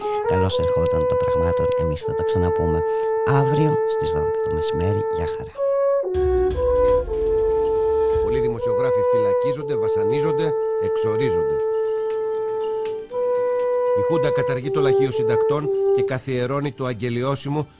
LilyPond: \new Staff \with { instrumentName = "horn" } { \time 4/4 \tempo 4 = 119 gis'8 ais'8 b'2. | a'1~ | a'2. cis''4 | fis'4 b'4 a'2~ |
a'4 b'2 a'4~ | a'1~ | a'2 b'2~ | b'4 g'4 a'4 g'4 | }